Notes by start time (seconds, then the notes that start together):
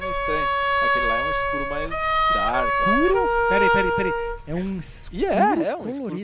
0.00 C#5
1.90 D#5
2.52 C#5
3.13 A#4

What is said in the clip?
meio estranha. Aquele lá é um escuro mais dark. assim. Escuro? Peraí, peraí, peraí. É um escuro E é, é um escuro colorido.